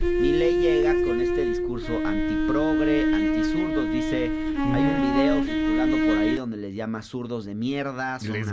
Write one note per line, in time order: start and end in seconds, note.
0.02 1.82 F4
1.82 4.55 D#4
4.55 5.46 C#4
5.47 6.37 D#4